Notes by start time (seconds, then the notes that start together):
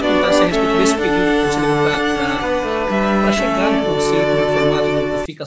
0.00 B3 D4 F#4 D5
0.23 D4 G4
0.50 A3 C#4 A4 E5
0.96 D4 F#5
1.45 D3
1.95 D4
2.15 C#4
2.40 B3 B4
2.62 A3
2.89 G3 E5
3.36 A3 C#4 A4
3.61 D5
3.82 D3 F#4